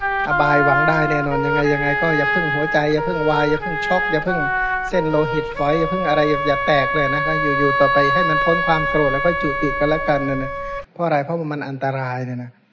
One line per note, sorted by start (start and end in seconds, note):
0.00 0.28 G4
0.28 1.27 F4
1.30 1.63 A#4
1.63 2.95 G#4
2.96 3.60 A#4
3.60 4.26 G#4
4.26 4.92 F#4
4.92 5.55 A#4
5.55 10.82 C#5